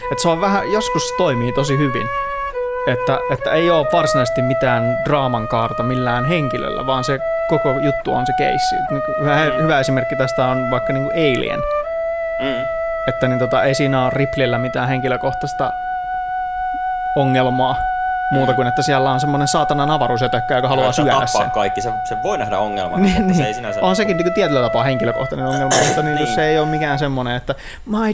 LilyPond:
\new Staff \with { instrumentName = "flute" } { \time 4/4 \tempo 4 = 71 b'2 cis''4 b'4 | cis''8 dis''8 e''4 dis''2~ | dis''8 e''4 fis''4 dis''4 e''8~ | e''4. d''8 e''2~ |
e''4. fis''2~ fis''8~ | fis''1~ | fis''1 | e''2 fis''2 | }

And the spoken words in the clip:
Et se on vähän, joskus toimii tosi hyvin, että, että ei ole varsinaisesti mitään draaman kaarta millään henkilöllä, vaan se koko juttu on se keissi. Niin kuin Hyvä, mm. hyvä esimerkki tästä on vaikka niin kuin Alien, Mm. että niin tota, ei siinä ole Ripleyllä mitään henkilökohtaista ongelmaa, muuta kuin että siellä on semmoinen saatanan avaruusjötökkä, joka haluaa syödä tappaa sen. kaikki, se, se voi nähdä ongelmana, Niin, mutta niin. se ei sinänsä... On sekin niin tietyllä tapaa henkilökohtainen ongelma, mutta niin, niin. Niin. se ei ole mikään semmoinen, että my